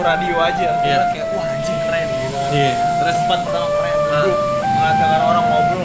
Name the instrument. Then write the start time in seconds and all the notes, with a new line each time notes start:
flute
0.00 G5
0.57 F5
1.16 E5
2.32 F5
3.46 D5
4.61 G5
5.19 F5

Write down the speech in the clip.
radio aja, gua Iya. ngeliat kayak wah anjing keren gitu kan. iya terus Tempat pertama keren, Ah. duduk, ngeliat dengan orang ngobrol